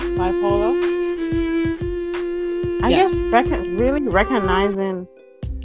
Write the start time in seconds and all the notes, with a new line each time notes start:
0.00 F4
1.17 E4
1.78 F4
4.13 G4